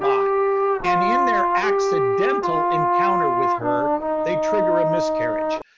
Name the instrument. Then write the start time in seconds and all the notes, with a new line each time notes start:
trombone
0.00 G4
0.82 F4
1.62 G4
2.42 F4
3.61 D4
4.00 D#4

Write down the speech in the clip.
by. And in their accidental encounter with her, they trigger a miscarriage.